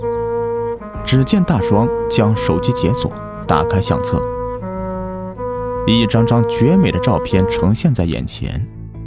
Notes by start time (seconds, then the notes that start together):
0.00 A#3
0.79 G#3
1.57 A#3
2.32 B3
3.09 G#3
3.46 A#3
3.83 B3
4.60 F#3
5.35 B3
6.13 A#3
6.89 B3
7.29 A#3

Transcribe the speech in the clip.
只见大双将手机解锁，打开相册，一张张绝美的照片呈现在眼前。